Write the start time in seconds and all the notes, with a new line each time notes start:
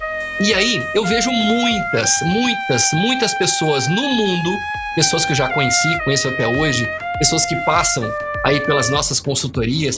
0.00 D#5
1.02 F5
2.02 G5
4.01 G#5
5.01 G5
5.50 F5
5.99 D#5
6.99 F5
8.01 D5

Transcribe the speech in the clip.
E aí eu vejo muitas, muitas, muitas pessoas no mundo, pessoas que eu já conheci, conheço até hoje, pessoas que passam aí pelas nossas consultorias,